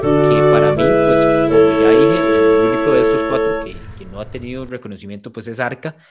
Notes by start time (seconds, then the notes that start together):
0.00 D3 F#4 A4 D5
0.76 G#3 E4 B4 E5
1.47 A3 A4 C#5